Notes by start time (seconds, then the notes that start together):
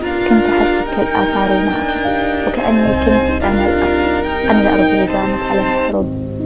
0.00 D4 F4 A#4 F5
0.85 D#4 G5
1.72 D4
2.55 C4 C5 G#5
3.40 D4 F4 A#4 F5
4.23 D#4 G5
5.07 C4 C5 A5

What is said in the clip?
كنت أحس بكل آثار المعركة وكأني كنت أنا الأرض أنا الأرض اللي قامت عليها حروب